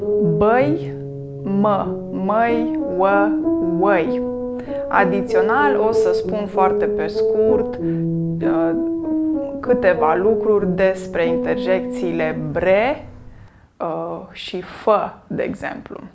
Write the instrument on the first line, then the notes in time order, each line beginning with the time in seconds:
tuba
0.00 G#3
0.60 C#3
1.84 F#3
2.48 D#4
2.79 C#4
3.10 D#4
3.43 E4
4.04 B3
4.67 C#4
4.97 B3
5.28 A3
5.57 G#3
5.91 A3
6.24 F#3
6.52 G#3
7.13 A3
7.47 B3
7.78 E3
8.41 E4
9.02 D#4
9.33 C#4
9.66 B3
9.95 A#3
10.25 G#3
10.61 F#3
11.23 B3